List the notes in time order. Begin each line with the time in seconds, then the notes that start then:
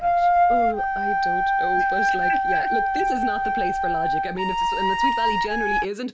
0.00 F5
0.72 G5
4.36 A#5
5.47 G#5